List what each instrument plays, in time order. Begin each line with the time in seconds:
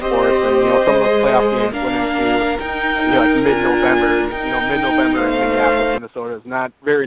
0.00 cello C4, viola G4, violin C5 D#5
0.85 cello G#3, viola G#4
1.71 cello A#3, viola D4, violin A#4 F5
2.59 viola D#4, cello D#4, violin G5
3.41 cello D4, viola F4, violin G#5
4.30 viola D#4, cello D#4, violin G5
5.15 cello A3, violin C5 F5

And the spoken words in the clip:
sports, and you know, some of those playoff games went into uh, you know, like mid-November, and you know, mid-November in Minneapolis, Minnesota is not very